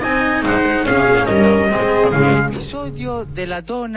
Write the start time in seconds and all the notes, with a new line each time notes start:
0.00 C4 D#4 D#5 G#5
0.42 G#3 C5 F#5
0.83 C#4 G#4 F5
1.26 G3 A#4 D#5
1.69 G#3 C4 G#4
2.11 C#3 G#3 F5